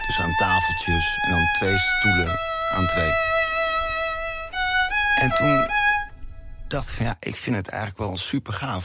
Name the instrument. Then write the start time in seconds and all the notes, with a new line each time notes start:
violin
0.00 A5
0.84 G#5
1.64 F#5
2.26 E5
4.52 F#5
4.90 G#5
5.30 E5
5.68 G#5